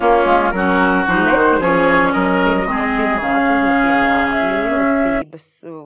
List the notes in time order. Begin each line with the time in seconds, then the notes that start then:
0.00 A#3 C#4 F4
0.25 G#3
0.51 F#3 C#4 F#4 A#4
1.07 F3 D#4 C5
1.34 D#3
1.60 F3 C#4 G#4 C#5
2.12 F#3 A#4 D#5
2.66 G#3 C4 G#4
3.21 C#3 C#4 F5
4.30 E5
4.70 C#4